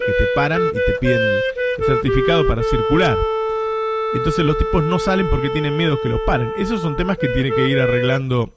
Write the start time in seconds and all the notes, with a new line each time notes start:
0.00 B4
0.53 A4
0.74 B4
1.03 C5
1.55 B4
1.79 A4
2.04 G4
2.56 A4
7.17 B4
7.47 A4
7.69 B4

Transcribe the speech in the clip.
que te paran y te piden el, el certificado para circular. Entonces los tipos no salen porque tienen miedo que los paren. Esos son temas que tiene que ir arreglando